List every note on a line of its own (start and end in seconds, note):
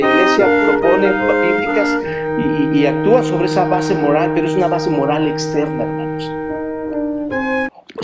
0.00 0.41 C4
0.00 0.40 D#4
0.00 0.39 G4
0.00 0.39 D#5
0.39 0.59 A#3
0.39 0.81 D4
0.39 1.18 A#4
0.39 0.79 F5
0.59 0.79 G#3
0.80 1.20 G3
0.80 1.63 D#4
0.80 1.01 D#5
1.04 2.02 F5
1.18 1.61 G#3
1.18 1.59 C5
1.62 2.03 A#3
1.62 2.02 D4
1.62 7.28 A#4
2.02 6.49 D#3
2.02 7.69 D#4
2.02 7.29 G5
6.49 6.89 D#4
6.90 7.30 D4
7.28 7.69 C4
7.28 7.69 C5
7.28 7.69 G#5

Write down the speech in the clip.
iglesia propone bíblicas y, y, actúa sobre esa base moral, pero es una base moral externa, hermanos. O